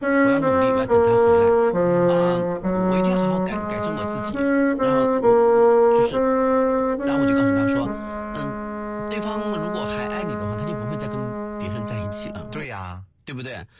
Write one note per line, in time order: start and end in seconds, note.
0.01 0.41 C#4
0.41 0.84 C4
0.88 1.72 A#3
1.72 2.59 F3
2.63 3.50 F#3
3.50 4.32 G#3
4.32 4.76 C#4
4.78 5.21 C4
5.21 6.08 A#3
6.12 6.97 C4
6.97 7.83 C#4
7.83 12.62 G#3